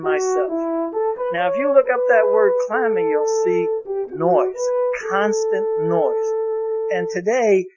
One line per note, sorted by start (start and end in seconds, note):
0.03 0.48 F#4
0.48 0.92 E4
0.92 1.15 A4
1.17 1.37 B4
1.37 1.82 C#5
1.83 2.70 B4
2.70 3.84 A4
3.85 4.08 G4
4.11 4.53 F#4
4.53 4.99 B4
5.01 7.24 A4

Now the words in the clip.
myself. Now, if you look up that word clamor, you'll see noise constant noise. And today,